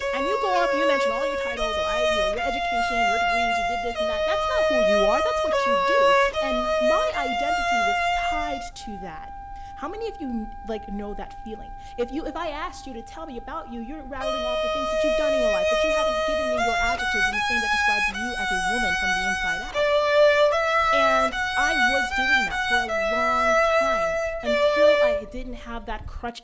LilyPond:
\new Staff \with { instrumentName = "violin" } { \time 4/4 \tempo 4 = 76 cis''2 dis''4 f''4~ | f''4 dis''2 cis''4 | dis''4 f''2 g''4~ | g''1~ |
g''2 dis''2~ | dis''4 f''8 fis''8 gis''4 fis''4~ | fis''4 d''4 e''4 fis''4 | g''8 fis''8 e''2 d''4 | }